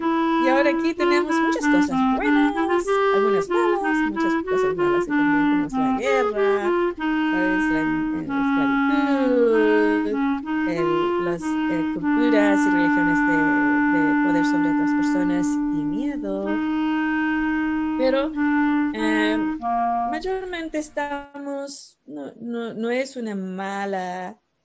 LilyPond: \new Staff \with { instrumentName = "clarinet" } { \time 4/4 \tempo 4 = 95 e'4. f'8 e'8 d'8 c'8 d'8 | e'16 f'16 g'4 f'8 dis'8 e'8 fis'8 f'8 | d'4 c'8 gis'8 g'8 f'8 dis'4~ | dis'4 cis'2 dis'4 |
cis'8 dis'8 f'4 dis'4 d'4~ | d'1~ | d'2 dis'2~ | dis'4 d'4 dis'4 ais4 | }